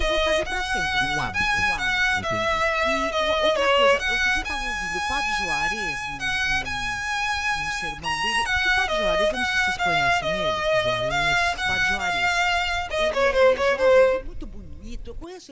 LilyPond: \new Staff \with { instrumentName = "violin" } { \time 4/4 \tempo 4 = 135 dis''4 fis''2 gis''4 | fis''4 e''2 dis''4 | cis''4 fis''4 gis''2~ | gis''2 fis''4 gis''4~ |
gis''2 ais''4 fis''4 | dis''4 fis''4 f''4 dis''4~ | dis''4 f''4 fis''4 f''4~ | f''4 dis''8 cis''8 c''8 cis''8 c''4 | }